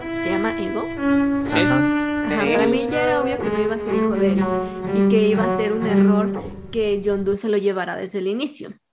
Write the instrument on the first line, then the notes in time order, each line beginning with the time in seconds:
double bass
0.00 E4
0.97 C#4
1.48 D4
2.43 A#3
2.91 B3
3.42 G#3
3.92 A3
4.15 G3
4.39 F#3
4.87 G3
5.37 F#3
5.86 G3